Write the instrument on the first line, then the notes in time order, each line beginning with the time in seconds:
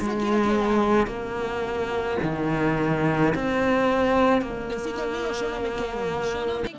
cello
0.00 G#3
1.06 A#3
2.22 D#3
3.34 C4
4.41 A#3